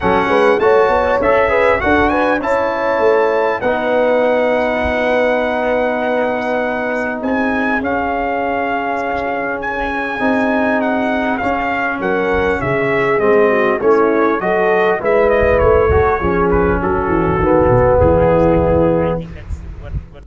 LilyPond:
<<
  \new Staff \with { instrumentName = "trumpet" } { \time 4/4 \tempo 4 = 100 fis''4 a''4 e''4 fis''8 gis''8 | a''2 fis''2~ | fis''1 | gis''4 f''2. |
gis''2 fis''4 f''4 | fis''4 e''4 dis''4 cis''4 | dis''4 e''8 dis''8 cis''4. b'8 | a'2 gis'2 | }
  \new Staff \with { instrumentName = "horn" } { \time 4/4 a'8 b'8 cis''4. b'8 a'8 b'8 | cis''2 b'2~ | b'1 | gis'1~ |
gis'1 | ais'4 gis'4. fis'8 e'4 | a'4 b'4. a'8 gis'4 | fis'2 e'2 | }
  \new Staff \with { instrumentName = "trombone" } { \time 4/4 cis'4 fis'4 a'8 gis'8 fis'4 | e'2 dis'2~ | dis'1~ | dis'4 cis'2.~ |
cis'4 dis'2 cis'4~ | cis'2 c'4 cis'4 | fis'4 e'4. fis'8 cis'4~ | cis'4 b2. | }
  \new Staff \with { instrumentName = "tuba" } { \time 4/4 fis8 gis8 a8 b8 cis'4 d'4 | cis'4 a4 b2~ | b1 | c'4 cis'2.~ |
cis'4 c'2 cis'4 | fis4 cis4 gis4 a4 | fis4 gis4 a4 f4 | fis8 e8 dis8 b,8 e2 | }
>>